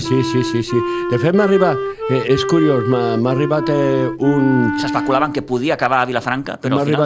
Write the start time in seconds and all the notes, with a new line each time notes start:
0.00 E4
0.65 F4
1.30 G4
1.97 A4
2.26 G4
3.23 F4
3.52 E4
4.17 D4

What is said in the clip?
Sí, sí, sí, sí. sí. De fet, m'ha arribat, eh, és curiós, m'ha arribat eh, un... S'especulaven que podia acabar a Vilafranca, però al final no.